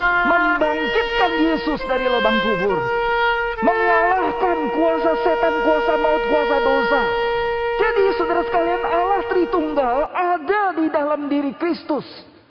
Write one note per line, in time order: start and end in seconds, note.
0.00 0.59 F4
0.59 1.78 A#4
1.79 2.68 C5
2.68 3.56 A#4
3.56 4.15 A4
4.16 10.06 A#4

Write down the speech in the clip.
membangkitkan Yesus dari lubang kubur. Mengalahkan kuasa setan, kuasa maut, kuasa dosa. Jadi saudara sekalian Allah Tritunggal ada di dalam diri Kristus.